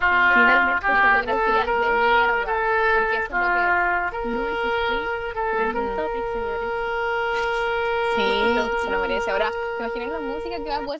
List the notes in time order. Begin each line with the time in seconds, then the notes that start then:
0.00 F4
0.81 G4
1.26 A4
1.65 A#4
2.46 A4
3.31 F4
4.11 A#4
5.34 A4
5.73 A#4